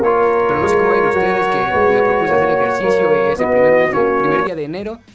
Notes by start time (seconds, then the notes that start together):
0.00 A#3 F4 A#4 C#5
0.61 G#3
1.13 F#3 F#4
1.69 G#3 B4
2.25 A#3 C#5
2.81 F#3 A#3
3.36 B3 F#4 D#5
3.91 A#3 C#4 C#5